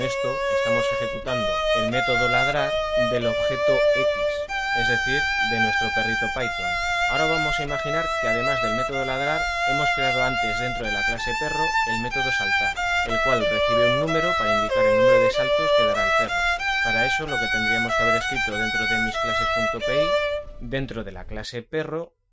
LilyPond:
\new Staff \with { instrumentName = "violin" } { \time 4/4 \tempo 4 = 94 cis''2 dis''4 f''4 | dis''4 d''2 g''4~ | g''2 f''2 | e''2 f''2~ |
f''4 g''8 a''4. g''4 | f''8 e''8 d''4 e''4 c''4 | d''4 e''8 f''8 g''4 fis''4 | e''8 fis''16 g''16 fis''4 e''4 d''4 | }